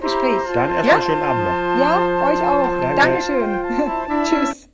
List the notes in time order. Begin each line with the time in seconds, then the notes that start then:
0.00 E4 G4 C5 A#5
0.44 F4 A5
1.35 F3
3.17 F4
3.40 G5
3.63 A5
3.85 E4
4.06 D4 E4 E5
4.29 C#4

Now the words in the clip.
Gespräch. Dann erst ja? einen schönen Abend noch. Ja, euch auch. Danke. Dankeschön. Tschüss.